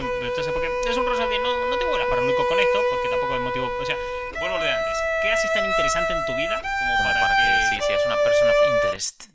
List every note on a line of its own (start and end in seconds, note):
0.00 4.33 B4
4.34 6.62 E5
6.62 7.78 G5
7.79 8.95 D5